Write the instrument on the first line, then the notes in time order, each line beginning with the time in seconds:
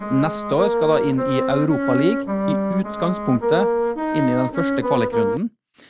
bassoon
0.00 G#3
0.56 A#3
1.16 C4
1.67 C#4
2.26 G3
2.82 G#3
3.40 A#3
3.95 D#4
4.53 C#4
4.81 B3
5.11 A#3